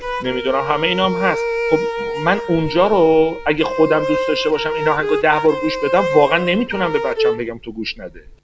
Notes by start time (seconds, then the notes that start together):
0.00 B4
0.24 A#4
3.58 C5
4.52 A#4
5.00 G#4
5.24 A#4
5.48 C5
6.70 A#4
7.15 A4